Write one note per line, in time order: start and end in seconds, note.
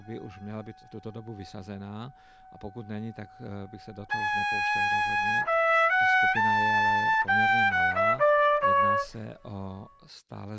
0.00 4.09 F#5
4.09 5.45 G#5
5.46 5.89 E5
5.89 6.35 F#5
6.35 7.25 A5
7.27 7.71 G5
7.71 7.94 F#5
7.95 8.18 E5
8.19 8.61 D5
8.61 9.06 C#5